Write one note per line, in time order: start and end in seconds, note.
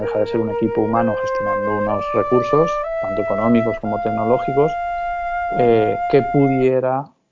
0.00 0.94 A#4
0.94 1.88 C5
1.88 2.83 D5
2.83 3.78 E5
3.83 6.65 F5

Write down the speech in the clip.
deja de ser un equipo humano gestionando unos recursos, tanto económicos como tecnológicos, eh, que pudiera